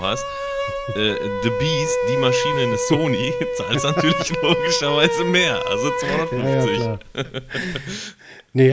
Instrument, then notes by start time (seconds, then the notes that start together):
violin
0.00 C#5
1.07 B4
3.72 C#5
4.30 B4
4.83 A#4
5.36 B4
6.43 A#4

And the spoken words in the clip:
hast, äh, The Beast, die Maschine eine Sony, zahlst natürlich logischerweise mehr, also 250. Ja, ja, nee,